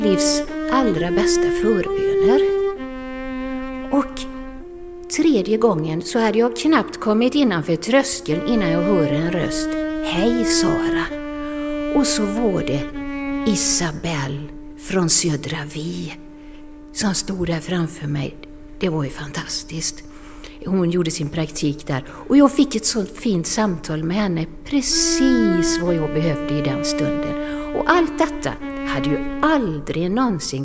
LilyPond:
\new Staff \with { instrumentName = "viola" } { \time 4/4 \tempo 4 = 65 d'8 dis'8 f'4 g'4 c'4~ | c'4 f'2.~ | f'4 d'4 dis'4 e'4 | d'2 cis'4 d'4~ |
d'1~ | d'1~ | d'2. e'4 | d'2. cis'4 | }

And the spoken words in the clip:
livs allra bästa förböner. Och tredje gången så hade jag knappt kommit innanför tröskeln innan jag hör en röst. Hej Sara! Och så var det Isabelle från Södra Vi som stod där framför mig. Det var ju fantastiskt. Hon gjorde sin praktik där och jag fick ett sånt fint samtal med henne, precis vad jag behövde i den stunden. Och allt detta hade ju aldrig någonsin